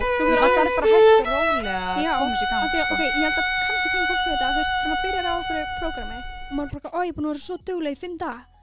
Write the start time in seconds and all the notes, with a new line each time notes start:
0.00 B4
0.83 A4
1.25 E5
1.63 F#5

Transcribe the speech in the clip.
Þú getur alveg þarf eins- bara hægt og rólega að Já, koma sér í gang því að, sko. ok, ég held að kannski tengi fólk við þetta þú veist, þegar maður byrjar á okkur prógrami og maður bara, ó, ég er búin að vera svo duglega í fimm dag